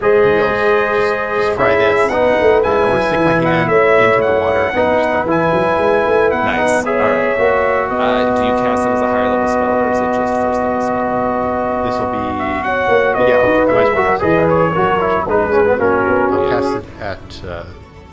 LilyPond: <<
  \new Staff \with { instrumentName = "trumpet" } { \time 4/4 \tempo 4 = 114 dis''2. e''4 | fis''4 gis''4. fis''8 e''4 | fis''2 gis''2 | fis''4 e''2 dis''4~ |
dis''1~ | dis''2.~ dis''8 e''8 | fis''4 dis''4 e''4 dis''8 cis''8~ | cis''4 b'4 ais'4 gis'4 | }
  \new Staff \with { instrumentName = "horn" } { \time 4/4 c''2. gis'4 | b'2. cis''4~ | cis''4 b'2.~ | b'4 cis''2 b'4~ |
b'1~ | b'1 | cis''4 b'4. ais'8 b'4 | ais'4 gis'4 fis'2 | }
  \new Staff \with { instrumentName = "trombone" } { \time 4/4 gis'2. e'4 | dis'4 e'2.~ | e'4 dis'4 e'2~ | e'8 dis'8 gis'4 fis'2~ |
fis'1~ | fis'1~ | fis'2 e'8 fis'8 gis'4 | fis'8 e'8 dis'8 cis'16 b16 cis'2 | }
  \new Staff \with { instrumentName = "tuba" } { \time 4/4 gis2. cis'4 | b8 a8 gis8 fis8 e4 a4~ | a4 b4 e8 fis8 gis8 a8 | b2 ais4 b4~ |
b1~ | b1~ | b8 ais8 b8 dis'8 gis8 fis8 e4 | fis4 gis4 ais8 b8 cis'4 | }
>>